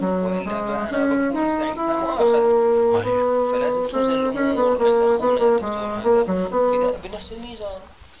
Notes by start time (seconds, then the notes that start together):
0.00 F#3
0.44 G#3
0.90 C#4
1.33 D#4
1.76 E4
2.17 A#3
3.02 B3
3.92 C4
4.33 C#4
4.54 B3
4.78 A#3
5.19 B3
5.38 A#3
5.60 G#3
6.03 A#3
6.26 F#3
6.50 B3